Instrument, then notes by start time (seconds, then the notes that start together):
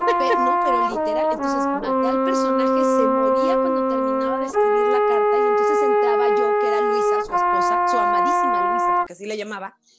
trombone
0.00 F4
0.94 D#4
1.37 C#4
1.84 C4
4.53 G#4
7.31 F4